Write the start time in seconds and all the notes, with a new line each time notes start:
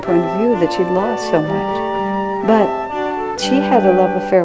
0.00 C4 G4 E5 A5
0.48 D4 F4 D5
0.71 C4
0.98 B3 F#4
1.20 A3
1.45 G3 G4 A#5
1.70 A3
1.96 G3
2.41 C4 E5 A5
2.88 D4 F#4 D5
3.16 A4
3.36 G3 D4 B4 G5